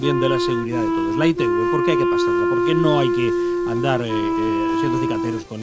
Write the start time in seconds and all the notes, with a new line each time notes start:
0.00 F4
0.67 E4
1.34 F4
4.05 E4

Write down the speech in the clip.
bien de la seguridad de todos. La ITV, ¿por qué hay que pasarla? ¿Por qué no hay que andar eh, eh, siendo cicateros con